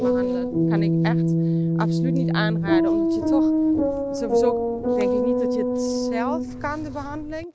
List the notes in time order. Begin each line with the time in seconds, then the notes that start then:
0.00 B3
0.51 E3
2.67 E4
3.21 D#4
3.77 C#4
4.29 A#3
4.83 B3